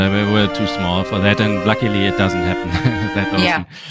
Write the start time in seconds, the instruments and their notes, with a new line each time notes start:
0.00 cello A#3, viola D4, violin D5 G5
0.49 violin F5
0.90 cello C4, viola G4, violin C5 D#5
1.79 cello D4, viola F4, violin F5
2.24 violin A#4
2.67 viola D#4, cello D#4, violin G5
3.13 viola D4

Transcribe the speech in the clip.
I mean, we're too small for that, and luckily it doesn't happen that often. Yeah.